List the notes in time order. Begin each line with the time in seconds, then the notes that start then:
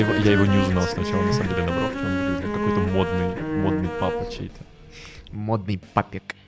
0.00 D#4
0.25 D4
0.46 C4
0.72 A#3
0.96 G#3
1.45 A#3
1.68 C4
1.93 C#4
2.44 G#3
2.88 A#3
3.39 D#3
3.83 A#3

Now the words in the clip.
его, я его не узнал сначала, на самом деле, на бровке. Он выглядит как какой-то модный, модный папа чей-то. Модный папик.